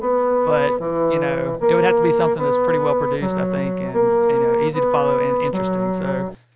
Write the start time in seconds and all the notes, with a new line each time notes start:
0.00 B3
0.79 E3
1.60 A#3
2.37 B3
3.20 F#3
3.93 A#3
4.72 B3
5.52 F#3